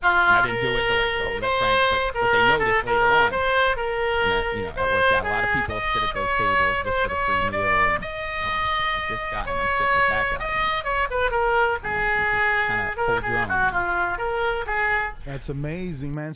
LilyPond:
\new Staff \with { instrumentName = "oboe" } { \time 4/4 \tempo 4 = 127 f'4 ais'2 c''4~ | c''8 ais'4 a'8 ais'4 c''4 | ais'2 c''4 gis'4 | dis''4 cis''4. c''8 cis''4 |
d''4 dis''2. | cis''2 dis''4 cis''8 b'8 | ais'4 gis'2~ gis'8 ais'8 | gis'8 fis'8 f'4 ais'4 gis'4 | }